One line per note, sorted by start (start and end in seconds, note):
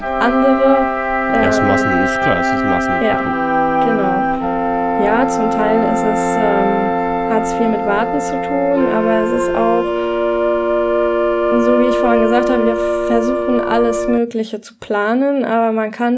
0.00 3.29 C4
0.00 8.73 C4
0.00 4.36 G4
0.00 3.27 E5
3.28 4.38 E3
3.28 4.37 G5
4.39 9.83 F3
4.39 9.84 A4
4.39 8.76 F5
8.73 14.18 F4
8.73 9.83 C5
9.83 14.18 A#3
9.83 14.18 A#4
9.83 14.18 D5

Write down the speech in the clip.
andere. Ähm, ja, ist Massen, ist klar, es ist Massenprodukt. Ja, genau. Ja, zum Teil ist es, ähm, hat es viel mit Warten zu tun, aber es ist auch, so wie ich vorhin gesagt habe, wir versuchen alles Mögliche zu planen, aber man kann